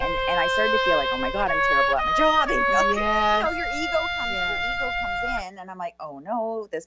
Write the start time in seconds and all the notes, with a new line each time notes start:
0.00 C5
1.47 C#5
1.98 D#5
2.46 C#5
2.95 D#5
3.44 F5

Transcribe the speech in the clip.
And, and I started to feel like, oh my God, I'm terrible at my job. You know, Yes. you know, your ego comes, your ego comes in, and I'm like, oh no, this